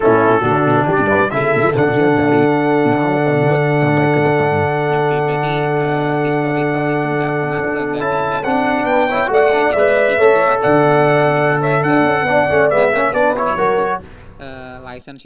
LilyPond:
<<
  \new Staff \with { instrumentName = "trumpet" } { \time 4/4 \tempo 4 = 137 a'2 d''4 e''4 | fis''1~ | fis''1~ | fis''1~ |
fis''2~ fis''16 a''4 fis''8.~ | fis''16 g''4 fis''4 e''4.~ e''16~ | e''16 fis''2~ fis''16 e''8 fis''4~ | fis''4 e''4 d''8 cis''4. | }
  \new Staff \with { instrumentName = "horn" } { \time 4/4 e'4 fis'4 g'8 b'8 a'4~ | a'1~ | a'1~ | a'1~ |
a'1~ | a'16 b'8 cis''8 d''2 cis''8.~ | cis''16 d''2~ d''16 cis''8 d'4 | d''4. cis''8 b'4 ais'4 | }
  \new Staff \with { instrumentName = "trombone" } { \time 4/4 cis'4 d'2 e'4 | d'1~ | d'1~ | d'1~ |
d'2~ d'16 e'4 d'8.~ | d'8. e'8 fis'8 d'8 b'4 a'8.~ | a'1 | d'8 cis'8 b8 cis'8 d'8 e'8 fis'4 | }
  \new Staff \with { instrumentName = "tuba" } { \time 4/4 a4 d4 g4 cis4 | d1~ | d1~ | d1~ |
d4~ d16 d'4 cis'4 c'8.~ | c'16 b4 a4 gis4 a8.~ | a16 d2~ d8. d'8 cis'8 | b8 a8 gis8 ais8 b4 fis4 | }
>>